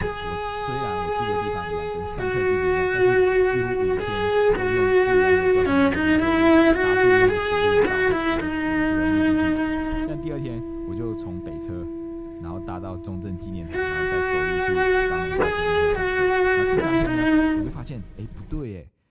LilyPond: \new Staff \with { instrumentName = "cello" } { \time 4/4 \tempo 4 = 109 gis'1 | fis'2.~ fis'16 gis'8.~ | gis'16 fis'2 cis'8 dis'8 e'8.~ | e'16 fis'4 gis'4 fis'8 e'8 dis'8.~ |
dis'2~ dis'16 e'4.~ e'16~ | e'1~ | e'4 fis'2. | gis'4 fis'4. e'8 dis'4 | }